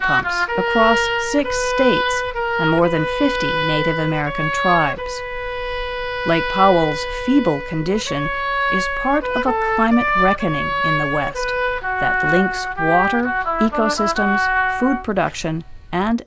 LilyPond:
\new Staff \with { instrumentName = "oboe" } { \time 4/4 \tempo 4 = 127 fis'8 f'8 ais'2 b'4~ | b'4 ais'4 b'2~ | b'4 cis''4. b'4.~ | b'1~ |
b'4 cis''2~ cis''8 b'8 | a'4 d''4 cis''2 | b'4 fis'2 g'4 | fis'8 e'8 d'8 e'8 fis'2 | }